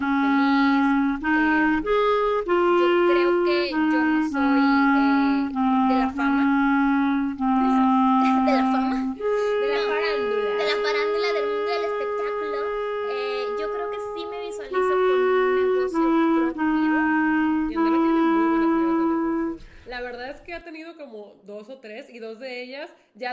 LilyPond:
\new Staff \with { instrumentName = "clarinet" } { \time 4/4 \tempo 4 = 98 cis'2 dis'4 gis'4 | f'2 dis'4 cis'4~ | cis'4 c'4 cis'2 | c'2. gis'4~ |
gis'1~ | gis'1 | fis'2 e'4 dis'4~ | dis'4 e'2. | }